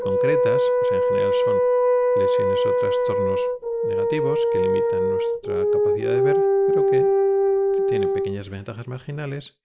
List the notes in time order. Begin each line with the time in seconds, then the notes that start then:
0.00 B4
3.62 A#4
5.43 G#4
5.99 G4